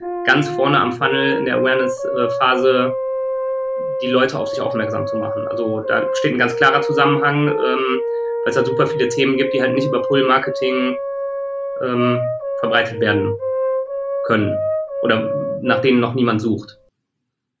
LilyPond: \new Staff \with { instrumentName = "horn" } { \time 4/4 \tempo 4 = 121 f'2 ais'4 c''4 | cis''4 c''2.~ | c''8. cis''2. c''16~ | c''8. ais'2 a'4 ais'16~ |
ais'2~ ais'8. c''4~ c''16~ | c''4 cis''2. | dis''4 cis''4 ais'4 c''4 | cis''4 dis''4 cis''4. c''8 | }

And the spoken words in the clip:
ganz vorne am Funnel in der Awareness-Phase die Leute auf sich aufmerksam zu machen. Also da besteht ein ganz klarer Zusammenhang, ähm, weil es halt super viele Themen gibt, die halt nicht über Pull-Marketing ähm, verbreitet werden können oder nach denen noch niemand sucht.